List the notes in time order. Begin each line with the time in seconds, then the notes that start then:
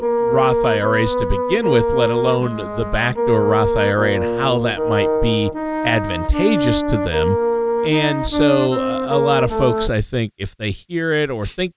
0.00 A#3
0.79 B3
1.61 A#3
2.39 G#3
3.14 A#3
3.95 A#2
4.75 D#3
5.53 D#4
6.31 D4
7.11 A#3
7.89 D#4
8.30 D4
8.69 C4
9.08 A#3
9.48 A3